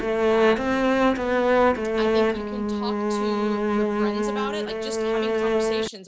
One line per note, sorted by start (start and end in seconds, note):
0.00 0.57 A3
0.57 1.16 C4
1.16 1.75 B3
1.75 2.34 A3
2.34 4.68 G#3
4.68 5.86 A3